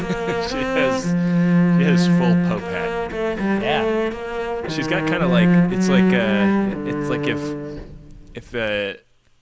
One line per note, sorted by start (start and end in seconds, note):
0.00 0.49 A#3
0.49 1.01 C4
1.03 2.58 F3
2.58 3.10 A#3
3.11 3.37 A3
3.39 3.60 G3
3.60 4.12 A3
4.12 4.63 A#3
4.67 5.19 D#3
5.19 5.69 F3
5.69 6.19 F#3
6.19 6.71 G3
6.73 7.77 D3